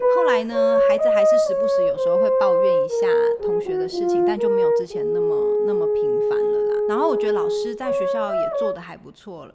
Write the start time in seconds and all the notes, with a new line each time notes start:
0.00 B4
0.51 C#5
0.98 D#5
1.46 C#5
1.95 C5
2.89 A#4
3.40 G#4
3.65 F#4
3.92 F4
4.37 A#4
4.90 G#4
7.82 C#5
8.28 E5
8.52 C#5